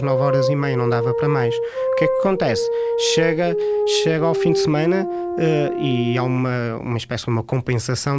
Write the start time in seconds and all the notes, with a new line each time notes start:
0.00 C5
0.58 A#4
1.72 C5
2.33 A#4
3.43 G#4
4.17 G4
4.71 F4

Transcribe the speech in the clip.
9 horas e meia, não dava para mais. O que é que acontece? Chega, chega ao fim de semana uh, e há uma, uma espécie de uma compensação